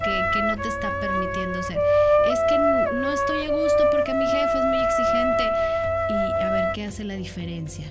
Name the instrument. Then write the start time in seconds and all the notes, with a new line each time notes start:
flute
0.00 E5
0.57 C#5
1.73 D5
2.29 E5
2.85 C#5
3.46 D5
4.04 E5